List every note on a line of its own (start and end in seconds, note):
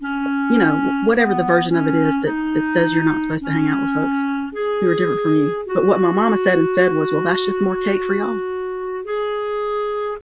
0.00 1.13 C#4
1.14 1.68 B3
1.68 2.24 C#4
2.24 3.38 D#4
3.40 4.52 C#4
4.52 5.66 G#4
5.66 9.04 F#4
9.04 10.17 G#4